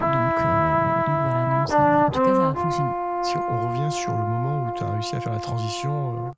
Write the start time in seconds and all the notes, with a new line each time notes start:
0.00 E4
1.69 D4
2.13 C4
2.54 F4